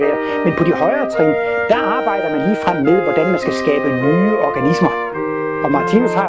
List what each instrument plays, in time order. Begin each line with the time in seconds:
0.00 tuba D#4, trombone G4, horn A#4, trumpet D#5
0.27 tuba D4
0.57 tuba C4, horn C5
0.86 horn D#5
1.12 tuba A#3, trombone A#4, trumpet F5
1.44 horn D5
1.71 tuba D#4, horn D#5, trumpet G5
2.84 tuba F4, trombone G#4, horn C5, trumpet F5
3.41 tuba C4, trombone G4, trumpet D#5
4.00 tuba A3, trombone F4
4.54 tuba A#3, horn A#4, trumpet D5
5.12 tuba D#3, trombone G4, trumpet C5
5.71 tuba F3, trombone F4, horn A4
5.99 trombone D#4